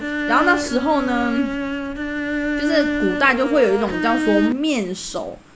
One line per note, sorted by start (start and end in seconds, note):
0.00 0.65 D4
0.67 1.96 C#4
1.96 3.24 D4
3.24 3.88 A#3
3.90 4.52 D#4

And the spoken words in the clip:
然后那时候呢，就是古代就会有一种叫说面首，